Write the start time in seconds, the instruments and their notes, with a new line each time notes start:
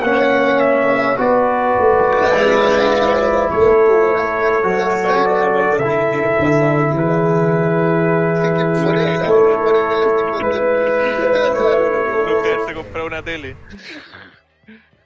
0.00 tuba A#3, trombone C#4, horn C#5, trumpet F#5
0.59 trumpet E5
1.17 tuba B3, trombone F#4, horn B4, trumpet D5
1.78 tuba A3
2.33 tuba G#3, trombone E4
3.50 tuba A3, horn A4, trumpet C#5
4.62 tuba F#3, trombone F#4
5.24 trumpet D5
5.78 tuba C#3, trombone E4, trumpet E5
6.38 tuba D3
6.92 tuba E3, trumpet B4
6.98 horn G#4
9.24 tuba A3, horn A4, trumpet C#5
10.41 tuba G#3, trumpet B4, horn B4
11.53 tuba A3, trumpet C#5
12.10 horn A4